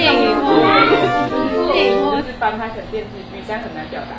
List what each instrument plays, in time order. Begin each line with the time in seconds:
0.00 tuba D4, saxophone F4, viola A#4, flute F5
0.23 viola G#4
0.43 saxophone D#4, tuba D#4, viola G4, flute G5
0.84 tuba A3, viola C5, flute F5
1.05 tuba B3, saxophone D4, viola D5
1.28 tuba C4, saxophone D#4, viola G4, flute D#5
1.49 saxophone F4, viola A4
1.70 tuba G3, saxophone G4, viola B4, flute D5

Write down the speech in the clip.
影或就是电影或是翻拍成电视剧，但很难表达。